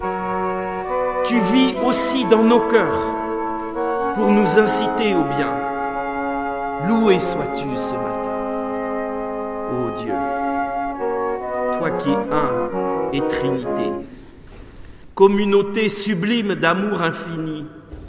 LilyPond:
<<
  \new Staff \with { instrumentName = "flute" } { \time 4/4 \tempo 4 = 137 cis''2 d''2 | e''4 cis''2.~ | cis''8 fis''2. f''8~ | f''1~ |
f''4. dis''2~ dis''8~ | dis''2. f''4~ | f''4 cis''4 dis''4 cis''4 | b'4 ais'4 b'4 gis'4 | }
  \new Staff \with { instrumentName = "saxophone" } { \time 4/4 ais'2 b'4 a'4 | b'4 a'2.~ | a'8 cis''4 b'8 a'8 gis'4.~ | gis'1~ |
gis'1~ | gis'1~ | gis'4 fis'2 gis'8 ais'8 | dis'8 f'8 fis'2 f'4 | }
  \new Staff \with { instrumentName = "saxophone" } { \time 4/4 fis'1 | e'1~ | e'4 cis'8 d'4 dis'4 cis'8~ | cis'1~ |
cis'4. c'2~ c'8~ | c'2. cis'4~ | cis'2 b4. ais8 | b4 cis'4 dis'8 fis8 gis4 | }
  \new Staff \with { instrumentName = "bassoon" } { \time 4/4 fis2 b4 fis4 | gis4 a2.~ | a8 ais4 b4 c'4 cis'8~ | cis'4. cis2~ cis8 |
dis8 f8 cis8 gis2~ gis8~ | gis2. cis'4~ | cis'4 ais4 b4 f8 g8 | gis4 fis8 e8 dis4 cis4 | }
>>